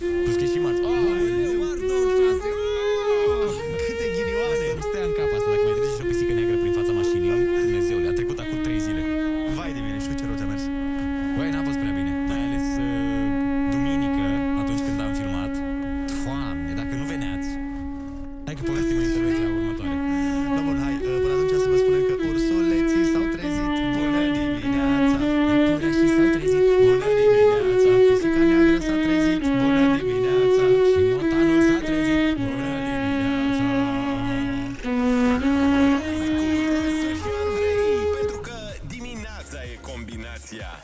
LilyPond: \new Staff \with { instrumentName = "viola" } { \time 4/4 \tempo 4 = 50 f'4. fis'8 gis'4 ais'4 | gis'4 f'2 dis'4 | cis'1~ | cis'2.~ cis'8 e'8~ |
e'8 cis'4 fis'4 e'4 d'8~ | d'8 cis'8 d'8 e'8 fis'8 gis'8 fis'8 e'8 | dis'8 cis'8 fis'4 e'8 dis'8 cis'4~ | cis'4 b8 cis'8 dis'4 gis'4 | }